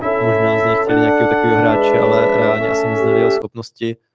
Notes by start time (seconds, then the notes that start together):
0.00 C#4 E4 A4 E5
0.86 D4 F#5
1.71 G#3 B4 E5
2.57 A3 C#4 A4
2.98 G4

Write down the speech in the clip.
možná z něj chtěli nějakého takového hráče, ale reálně asi neznali jeho schopnosti.